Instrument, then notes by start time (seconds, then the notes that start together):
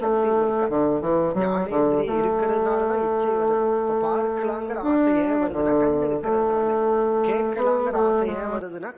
bassoon
0.00 A3
0.69 D3
1.01 E3
1.34 F#3
1.69 D3
2.06 A3
4.81 D4
5.52 D3
6.22 A3
7.56 B3
7.92 A3
8.25 G#3